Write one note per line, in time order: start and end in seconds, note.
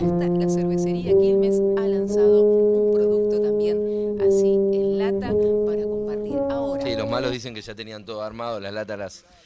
0.00 1.03 F3
1.07 2.08 G3
2.08 4.18 G#3
4.18 5.23 G3
5.27 6.29 G#3
6.29 7.34 C#4